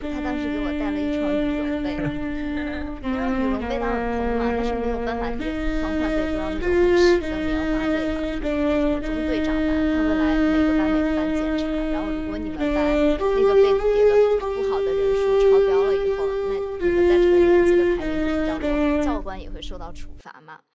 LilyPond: \new Staff \with { instrumentName = "viola" } { \time 4/4 \tempo 4 = 100 d'1~ | d'4 c'4 ais2~ | ais4 dis'2 f'4 | dis'2 d'4 dis'4~ |
dis'1~ | dis'4 d'4 g'4 gis'4 | g'1 | f'2 dis'4 d'4 | }